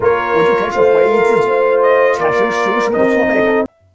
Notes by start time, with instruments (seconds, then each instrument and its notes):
0.00 tuba A#3, trombone F4, horn A#4, trumpet C#5
0.71 tuba A3, horn C5, trumpet F5
1.10 horn A#4
1.47 horn C5
1.82 trumpet D#5
2.17 tuba A#3, horn A#4, trumpet D5
2.93 tuba C4, trombone D#4, trumpet D#5
3.31 horn A4